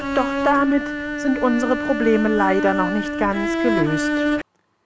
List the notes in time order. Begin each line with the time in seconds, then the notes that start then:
0.00 C#4
0.56 D4
3.33 E4
3.85 D4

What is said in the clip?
Doch damit sind unsere Probleme leider noch nicht ganz gelöst.